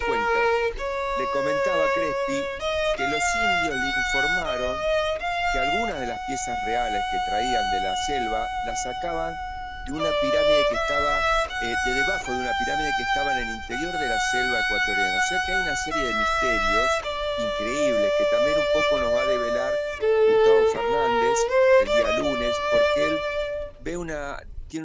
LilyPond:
\new Staff \with { instrumentName = "violin" } { \time 4/4 \tempo 4 = 81 ais'4 cis''2~ cis''8 dis''8 | f''4 fis''4 dis''4 f''4 | fis''1~ | fis''4. d''4 e''4 fis''8~ |
fis''8 g''2 fis''4.~ | fis''4. e''4. d''4~ | d''2. a'4 | ais'4 c''8 d''16 dis''16 d''2 | }